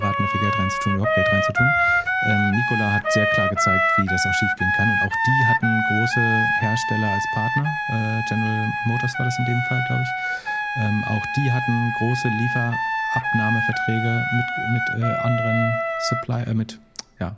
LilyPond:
\new Staff \with { instrumentName = "trumpet" } { \time 4/4 \tempo 4 = 118 cis''2 dis''4 f''4 | fis''4 gis''4 dis''4 e''4 | fis''4 gis''4 a''4 fis''4 | gis''4 a''2 gis''4~ |
gis''2 fis''2~ | fis''8 gis''2.~ gis''8~ | gis''4 a''4 gis''4 fis''4~ | fis''4. e''2~ e''8 | }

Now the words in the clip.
raten, dafür Geld reinzutun, überhaupt Geld reinzutun. Ähm, Nikola hat sehr klar gezeigt, wie das auch schiefgehen kann. Und auch die hatten große Hersteller als Partner. Äh, General Motors war das in dem Fall, glaube ich. Ähm, auch die hatten große Lieferabnahmeverträge mit, mit äh, anderen Supply, äh, mit, ja,